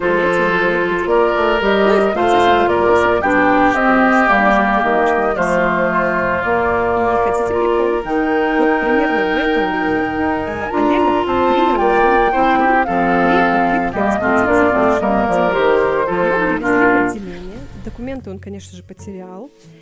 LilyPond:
<<
  \new Staff \with { instrumentName = "flute" } { \time 4/4 \tempo 4 = 112 c''2 d''4 dis''4 | f''4 d''4 g''4 dis''4 | d''4 dis''4 c''2 | d''2. g''4~ |
g''2.~ g''8 gis''8 | ais''4 a''4 g''2 | f''2 dis''4 d''4 | dis''8 d''8 c''2 ais'4 | }
  \new Staff \with { instrumentName = "oboe" } { \time 4/4 a'2 ais'2 | c''4 ais'4 g'2~ | g'2 f'2~ | f'2 ais'2~ |
ais'1~ | ais'4 c''4 d''4 c''8 g'8 | a'2 g'8 f'4. | ais'2 a'4 f'4 | }
  \new Staff \with { instrumentName = "clarinet" } { \time 4/4 f'2. g'4 | f'2 d'4 c'4 | ais2 a2 | ais2 f'4 dis'4~ |
dis'1 | f'2. e'4 | c'2 ais8 c'8 d'8 c'8 | ais4 g'4 f'8 dis'8 d'4 | }
  \new Staff \with { instrumentName = "bassoon" } { \time 4/4 f2 ais8 a8 g4 | a4 ais4 b4 c'4 | g4 dis4 f2 | ais2. dis4~ |
dis2. dis'4 | d'4 c'4 ais4 c'4 | f2 g8 a8 ais8 a8 | g8 f8 dis4 f4 ais,4 | }
>>